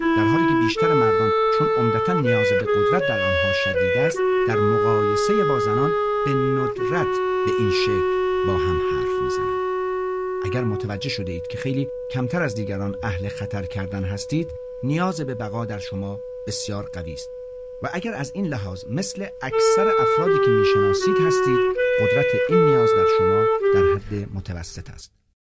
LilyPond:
\new Staff \with { instrumentName = "clarinet" } { \time 4/4 \tempo 4 = 80 e'4 a'2 b'8 gis'8 | cis''4 b'8 fis'8 gis'2~ | gis'4 fis'2.~ | fis'2~ fis'8 b'4.~ |
b'1~ | b'1~ | b'2 a'4 g'4 | fis'4 b'4 a'4. g'8 | }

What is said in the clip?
در حالی که بیشتر مردان چون عمدتا نیاز به قدرت در آنها شدید است در مقایسه با زنان به ندرت به این شکل با هم حرف می‌زنند. اگر متوجه شده اید که خیلی کمتر از دیگران اهل خطر کردن هستید نیاز به بقا در شما بسیار قوی است. و اگر از این لحاظ مثل اکثر افرادی که می‌شناسید هستید قدرت این نیاز در شما در حد متوسط است.